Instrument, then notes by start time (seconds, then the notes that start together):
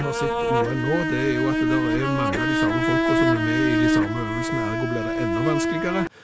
cello
0.00 A#3
0.65 D#4
2.00 C#4
2.36 D#4
2.69 E4
3.36 D#4
4.04 E4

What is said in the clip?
har sett OL nå, det er jo at det der er mange av de samme folka som er med i de samme øvelsene, ergo blir det enda vanskeligere.